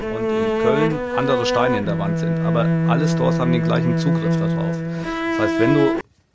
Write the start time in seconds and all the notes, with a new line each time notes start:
0.00 A3
0.91 B3
1.83 E3
5.03 E4